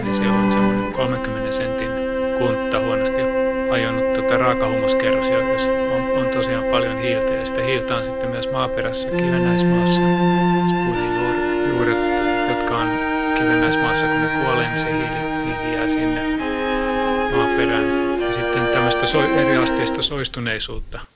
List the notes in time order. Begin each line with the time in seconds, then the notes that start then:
0.00 G3 D4 B4 G5
0.93 C4 E4 C5
9.11 F3 F4 A5
10.92 D4 A#4
11.87 F5
12.75 D#4 G5
13.66 D#3
15.49 D#4
16.37 C4 G#4 G#5
17.30 C#4 F4
18.18 A#3 D5 G5
19.11 C4 E4 C5
19.59 A#4